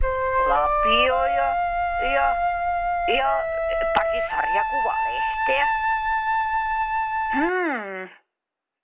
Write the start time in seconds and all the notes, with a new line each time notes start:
0.01 C5
0.54 D5
1.08 F5
3.22 E5
4.28 A5